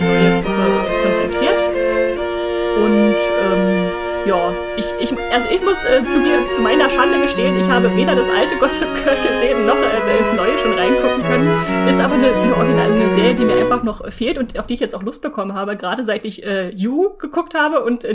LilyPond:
<<
  \new Staff \with { instrumentName = "violin" } { \time 4/4 \tempo 4 = 139 f''4 dis''2 d''4 | c''4 d''2.~ | d''1 | f''4 fis''4 gis''4 ais''4 |
gis''4 ais''2.~ | ais''4 gis''4 e''2~ | e''4 dis''4 e''2 | dis''4 cis''2 b'4 | }
  \new Staff \with { instrumentName = "violin" } { \time 4/4 a'4 ais'4 c''4 ais'4 | c''4 ais'2.~ | ais'1~ | ais'2 cis''2~ |
cis''1 | dis''2 cis''4 b'4 | cis''4 b'8 dis''8 cis''8 b'8 ais'4 | b'4. ais'16 gis'16 ais'4 fis'4 | }
  \new Staff \with { instrumentName = "viola" } { \time 4/4 c'4 g'4 f'2~ | f'1~ | f'1~ | f'4 dis'4 f'4 fis'4 |
f'4 fis'2.~ | fis'4 gis'2. | fis'2 gis'4 cis'4 | b8 dis'8 gis'4 fis'8 e'8 dis'4 | }
  \new Staff \with { instrumentName = "cello" } { \time 4/4 f4 g4 a4 ais4 | a4 ais2.~ | ais1~ | ais4 dis'4 cis'8 b8 ais8 b8 |
cis'4 fis2 fis'8 f'8 | dis'8 cis'8 c'4 cis'4 gis4 | ais4 b4 e4 fis4 | gis8 fis8 e4 fis4 b,4 | }
>>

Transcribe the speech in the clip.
neue Gruppe äh, konzentriert. Und ähm, ja, ich, ich, also ich muss äh, zu mir, zu meiner Schande gestehen, ich habe weder das alte Gossip Girl gesehen, noch äh, ins Neue schon reingucken können. Ist aber eine, eine Original, eine Serie, die mir einfach noch fehlt und auf die ich jetzt auch Lust bekommen habe, gerade seit ich äh, You geguckt habe und äh,